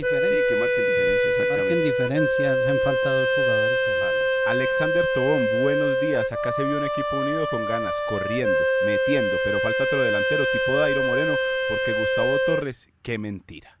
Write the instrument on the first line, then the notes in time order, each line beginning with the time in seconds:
clarinet
0.02 B4
2.13 C5
6.31 D5
8.42 C5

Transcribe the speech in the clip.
diferencia. Sí, que marquen diferencia, Marquen exactamente. diferencias, hacen falta dos jugadores ahí. Ahora, Alexander Tobón, buenos días. Acá se vio un equipo unido con ganas, corriendo, metiendo, pero falta otro delantero tipo Dairo Moreno, porque Gustavo Torres, qué mentira.